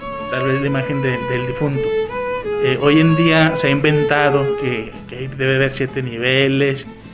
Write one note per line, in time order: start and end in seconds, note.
0.00 0.65 C#5
0.65 1.70 B4
1.74 2.09 A4
2.09 2.43 B4
2.43 2.78 G#4
2.80 3.46 C#5
3.46 3.81 B4
3.84 4.14 A4
4.14 4.84 G#4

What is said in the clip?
tal vez la imagen del difunto. Eh, hoy en día se ha inventado que, debe haber siete niveles